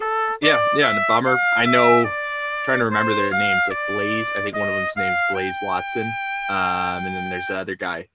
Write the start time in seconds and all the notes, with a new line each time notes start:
0.00 A4
0.42 D5
0.81 E5
1.25 F5
1.64 E5
2.04 D5
2.90 C5
3.31 F5
3.69 D5
4.52 D#5
4.95 F5
5.34 G5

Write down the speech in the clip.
yeah, yeah, and a bummer. I know. Trying to remember their names, like Blaze. I think one of them's name is Blaze Watson. Um, and then there's the other guy.